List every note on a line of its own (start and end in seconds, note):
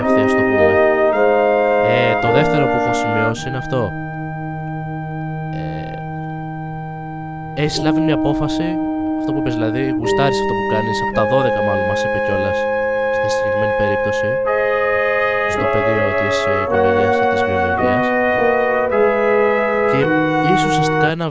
0.00 0.57 C4
0.00 2.22 D#4
0.00 1.14 G4
0.00 1.12 D#5
0.57 1.12 A#3
1.12 2.23 G#3
1.12 2.22 C5
1.12 3.34 F5
2.22 3.35 A#3
2.22 3.35 D4
2.22 11.11 A#4
3.34 7.78 D#3
3.34 14.45 D#4
3.34 10.00 G5
7.78 10.00 D#4
10.03 11.13 G3
10.03 11.12 A#5
11.12 15.57 G#3
11.12 15.56 C5
11.12 14.46 G#5
14.45 16.67 G#4
14.45 15.57 D#5
15.56 16.67 C#4
15.56 17.79 C#5
15.56 16.69 E5
16.67 17.78 A#3
16.67 18.91 F#4
16.67 17.77 F#5
17.77 18.35 B3
17.77 20.57 B4
17.77 18.88 D#5
18.37 18.91 A#3
18.90 20.00 G#3
18.90 20.02 G#4
18.90 20.00 E5
20.00 21.10 D#3
20.00 21.10 F#4
20.00 21.10 F#5
20.60 21.10 A#4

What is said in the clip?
αυτή, ας το πούμε. Ε, το ναι. δεύτερο που έχω σημειώσει είναι αυτό. Ε, έχεις λάβει μια απόφαση αυτό που είπες δηλαδή, γουστάρεις αυτό που κάνεις από τα 12 μάλλον μας είπε κιόλας στη συγκεκριμένη περίπτωση στο πεδίο της οικολογίας και της βιολογίας και είσαι ουσιαστικά ένα